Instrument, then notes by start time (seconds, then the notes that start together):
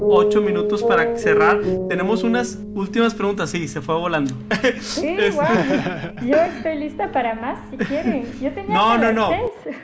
tuba
0.00 G#3
0.81 A#3
1.21 G#3
1.64 F#3
2.46 G#3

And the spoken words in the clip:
ocho minutos para cerrar. Tenemos unas últimas preguntas. Sí, se fue volando. Sí, este, Yo estoy lista para más si quieren. Yo tenía no, no, no.